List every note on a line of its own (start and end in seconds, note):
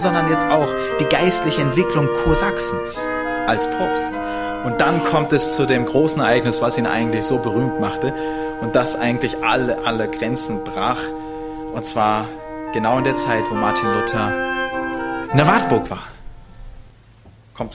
0.00 0.57 B3
0.00 0.59 D4
0.00 0.59 D5
0.00 0.29 G5
0.31 0.60 F5
0.57 0.87 C4
0.57 1.15 G4
0.57 1.75 C5
0.57 1.19 D#5
0.89 1.17 A#3
1.15 1.76 A3
1.15 2.92 F4
1.15 1.46 F5
1.46 1.75 D#5
1.75 2.93 A#3
1.75 2.93 A#4
1.75 2.94 D5
2.93 3.52 B3
2.93 4.70 D#4
2.93 3.52 G#4
2.93 3.23 D#5
3.24 3.52 F5
3.52 4.10 A#3
3.52 4.11 A#4
3.52 4.11 F#5
4.10 4.68 G#3
4.10 4.68 B4
4.10 5.29 F5
4.68 5.27 A#3
4.68 5.29 D4
4.68 13.51 A#4
5.29 12.35 D#3
5.29 12.93 D#4
5.29 5.87 F#5
5.87 12.63 G5
12.35 12.94 D#4
12.65 12.94 A5
12.93 13.50 D4
12.93 14.69 F4
12.93 13.53 A#5
13.50 13.80 C4
13.50 14.09 D5
13.50 13.82 A5
13.82 14.11 A#3
13.82 15.28 G5
14.09 14.69 C4
14.09 14.97 C5
14.69 15.27 C3
14.69 15.29 E4
14.97 15.27 A#4
15.27 15.88 F3
15.27 15.90 C4
15.27 15.86 A4
15.27 15.87 F5